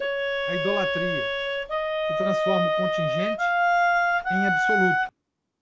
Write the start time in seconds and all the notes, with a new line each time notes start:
0.00 C#5
1.68 D#5
3.37 F5
4.23 F#5